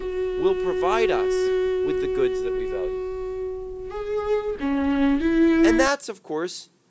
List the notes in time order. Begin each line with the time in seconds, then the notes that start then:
0.00 F#4
3.90 G#4
4.59 C#4
5.20 E4